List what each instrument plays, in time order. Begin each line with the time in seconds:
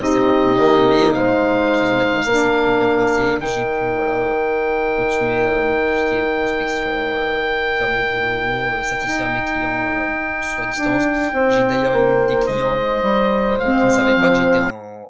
0.00 bassoon C4, saxophone D#4, horn G4, oboe D#5
0.58 bassoon A#3
1.13 bassoon G#3, horn C5, oboe F5
2.25 bassoon A#3, saxophone D4, horn A#4
3.40 bassoon D#3, saxophone D#4, oboe G5
9.07 bassoon D#4
10.77 bassoon D4
11.32 bassoon C4, horn C5
11.92 bassoon A#3
12.46 bassoon G#3, oboe D#5
13.02 bassoon G3
13.58 bassoon G#3, saxophone C4, oboe F5
14.16 bassoon F3